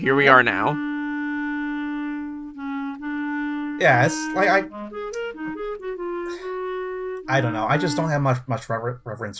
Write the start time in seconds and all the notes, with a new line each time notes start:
0.00 C#4
0.46 D4
2.54 C#4
2.99 D4
3.86 D#4
4.68 G#3
4.90 G#4
5.12 A#4
5.34 D#4
5.55 G#4
5.79 F#4
5.96 F4
6.38 F#4
7.22 D#4
7.67 D4